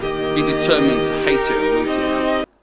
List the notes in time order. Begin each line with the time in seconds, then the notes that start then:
0.00 D#3 A#3 G4 D#5
1.23 D#4 A#4
1.86 C4 D#5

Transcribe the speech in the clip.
Be determined to hate it and root it out.